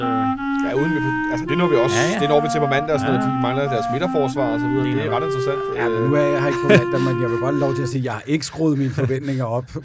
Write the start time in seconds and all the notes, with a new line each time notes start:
0.00 C4
0.35 C#4
0.74 D#4
1.45 F4
2.16 A#3
2.91 C4
3.63 A#3
4.00 C4
4.33 D4
5.05 G4
5.78 F4